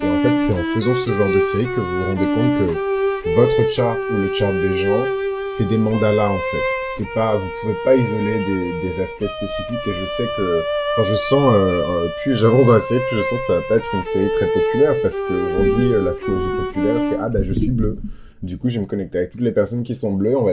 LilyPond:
\new Staff \with { instrumentName = "violin" } { \time 4/4 \tempo 4 = 111 d'4 e'8 fis'8 g'4 fis'4 | d'4 g'4 a'4 g'4~ | g'2. c''4~ | c''4 ais'2.~ |
ais'4 dis''4 d''2~ | d''2. c''4~ | c''4. ais'8 a'2 | g'2 fis'4 d'4 | }